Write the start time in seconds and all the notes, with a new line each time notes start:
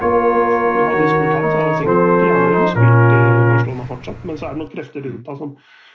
0.00 A#3 F4 A#4 C#5
0.92 D#3 F#4
1.41 D#4
1.79 F3 C4 A4
1.86 C5
2.31 C#4
2.51 D#4
2.75 A#2 C#4 F4 A#4